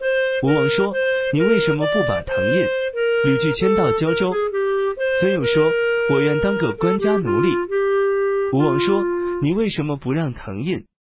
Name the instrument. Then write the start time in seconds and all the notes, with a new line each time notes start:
clarinet
0.00 C5
0.44 A#4
0.91 C5
1.36 A#4
1.78 D5
2.27 C5
2.93 A#4
3.58 A4
4.04 A#4
4.29 G#4
4.50 G4
4.96 C5
5.40 A#4
6.78 A4
6.99 G4
7.22 F4
7.68 G4
8.56 F4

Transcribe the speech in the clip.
吴王说：“你为什么不把滕胤、吕据迁到胶州？”孙又说。我愿当个官家奴隶。吴王说：“你为什么不让滕胤、